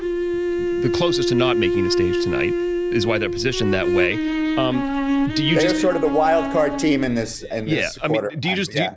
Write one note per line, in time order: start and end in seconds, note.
0.00 3.51 F4
3.51 3.80 F#4
3.81 4.10 F4
4.10 4.68 D#4
4.72 5.28 C#4
5.28 5.87 D#4
5.89 7.06 C#4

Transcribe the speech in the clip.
the closest to not making the stage tonight, is why they're positioned that way. Um, do you They're just sort of the wild card team in this? In yeah, this I mean, do you just do Yeah.